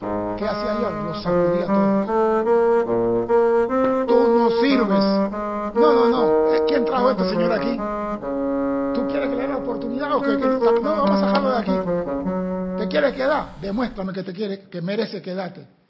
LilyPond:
\new Staff \with { instrumentName = "bassoon" } { \time 4/4 \tempo 4 = 147 gis,4 gis2 f4 | g4 a4 ais4 ais,4 | ais4 c'4 ais4. gis8 | g4 gis4 ais4 dis4~ |
dis4 gis8 fis8 f8 cis8 gis4 | cis1~ | cis4 cis'8 c'8 ais8 gis8 g4 | gis8 fis8 f8 cis8 fis2 | }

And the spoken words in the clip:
¿Qué hacía yo? Los sacudía a todos. Tú no sirves. No, no, no. Eh, ¿Quién trajo a este señor aquí? ¿Tú quieres que le dé la oportunidad o que, no vamos a sacarlo de aquí? ¿Te quieres quedar? Demuéstrame que te quiere, que merece quedarte